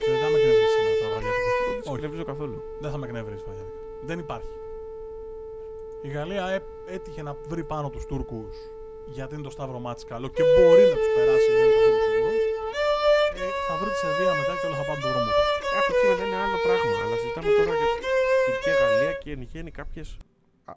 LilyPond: \new Staff \with { instrumentName = "violin" } { \time 4/4 \tempo 4 = 100 a'2 b'4 a'4~ | a'1~ | a'1~ | a'1~ |
a'4~ a'16 b'4 a'4.~ a'16~ | a'4~ a'16 d''4 cis''4.~ cis''16~ | cis''4 d''4 cis''8 b'8 ais'4~ | ais'4 gis'8 ais'8 c''4 cis''4 | }